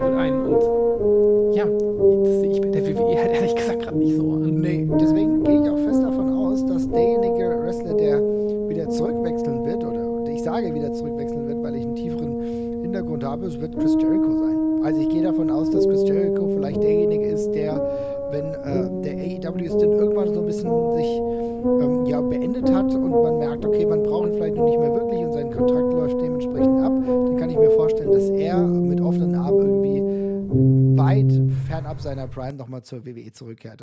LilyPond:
\new Staff \with { instrumentName = "tuba" } { \time 4/4 \tempo 4 = 61 c'8 ais8 gis4 g4 ais4 | dis4 dis'8 d'8 c'4 ais4 | gis4 ais2.~ | ais2 dis'2 |
g4 gis4 cis'4 fis4 | gis4 ais4 b4 c'8 ais8 | gis4 ais4 b4 c'8 b8 | a8 g8 f4 g4 c4 | }